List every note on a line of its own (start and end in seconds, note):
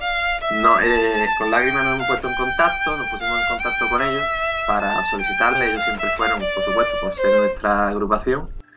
0.00 0.40 F5
0.41 0.80 E5
0.80 1.59 A5
1.59 1.99 G5
1.99 2.19 F5
2.22 3.20 G5
3.20 3.59 F5
3.59 3.98 G5
3.98 4.78 E5
4.79 5.18 A5
5.18 5.76 G5
5.76 5.96 F5
5.99 6.19 E5
6.19 6.39 F5
6.40 7.17 D5
7.17 7.57 C5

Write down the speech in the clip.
No, eh, con Lágrimas nos hemos puesto en contacto, nos pusimos en contacto con ellos para solicitarle. Ellos siempre fueron, por supuesto, por ser nuestra agrupación,